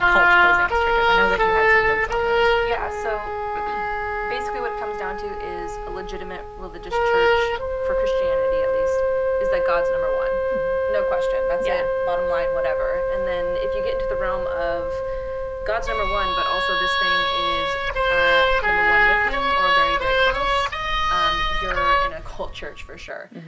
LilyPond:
\new Staff \with { instrumentName = "oboe" } { \time 4/4 \tempo 4 = 87 f'4 ais'4 a'4 ais'4 | gis'1~ | gis'2 ais'4 c''4~ | c''1~ |
c''1~ | c''2. cis''4~ | cis''2 c''4 gis'4 | cis''4 c''8 cis''8 dis''4. cis''8 | }